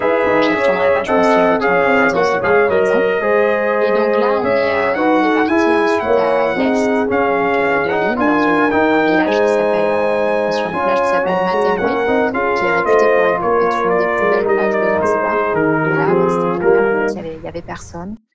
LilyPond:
<<
  \new Staff \with { instrumentName = "trumpet" } { \time 4/4 \tempo 4 = 112 e''2 fis''4 f''4 | fis''8 f''8 dis''2.~ | dis''16 e''4 fis''4 gis''4 fis''8.~ | fis''4~ fis''16 f''4. fis''8 gis''8.~ |
gis''16 g''4 gis''2~ gis''8.~ | gis''4 ais''4 fis''4 f''4 | dis''4 cis''4 d''4 dis''8 d''8 | c''4 ais'4 gis'4 ais'4 | }
  \new Staff \with { instrumentName = "horn" } { \time 4/4 b'4 cis''4 dis''4 cis''4~ | cis''2 c''2~ | c''16 cis''4 b'8 a'8 gis'4 cis''8.~ | cis''16 gis'2. ais'8.~ |
ais'4~ ais'16 c''2~ c''8. | cis''2 ais'4 gis'8 ais'8 | c''4 ais'2.~ | ais'8 gis'4 g'4 f'4 dis'8 | }
  \new Staff \with { instrumentName = "trombone" } { \time 4/4 gis'2 a'4 gis'4 | fis'8 gis'8 ais'4 gis'2~ | gis'4~ gis'16 fis'4 e'4.~ e'16~ | e'16 dis'4 cis'4. dis'8 f'8.~ |
f'16 dis'2.~ dis'8. | f'4 fis'4 cis'8 dis'8 f'4~ | f'2. dis'4~ | dis'4.~ dis'16 cis'16 c'4 ais4 | }
  \new Staff \with { instrumentName = "tuba" } { \time 4/4 e'8 dis'8 cis'4 c'4 cis'8 c'8 | ais8 gis8 fis4 gis2~ | gis16 cis'4 dis'4 e'4 ais8.~ | ais16 c'4 cis'2 d'8.~ |
d'16 dis'4 gis2~ gis8. | cis'4 fis8 gis8 ais8 c'8 cis'4 | a4 ais4. gis8 g4 | gis4 dis4 f4 g4 | }
>>